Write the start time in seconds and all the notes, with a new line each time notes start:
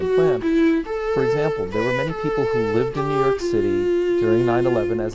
0.00 F#4
0.41 E4
0.85 A4
1.72 B4
2.09 A4
2.96 G4
3.40 F4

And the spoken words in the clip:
and plan. For example, there were many people who lived in New York City during 9 11, as